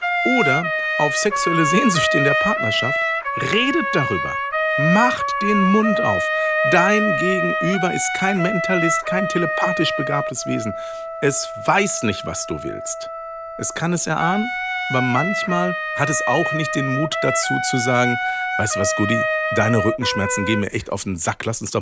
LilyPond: \new Staff \with { instrumentName = "trumpet" } { \time 4/4 \tempo 4 = 93 f''4 dis''4 cis''4 dis''4 | e''4 cis''2 dis''4 | cis''4 dis''2. | fis''4 e''4 dis''2 |
e''1~ | e''2 fis''4. e''8 | dis''2~ dis''8 e''8 fis''4~ | fis''4 dis''2 b'4 | }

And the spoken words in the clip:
oder auf sexuelle Sehnsüchte in der Partnerschaft, redet darüber. Macht den Mund auf. Dein Gegenüber ist kein Mentalist, kein telepathisch begabtes Wesen. Es weiß nicht, was du willst. Es kann es erahnen, aber manchmal hat es auch nicht den Mut dazu zu sagen, weißt du was, Goody, deine Rückenschmerzen gehen mir echt auf den Sack, lass uns doch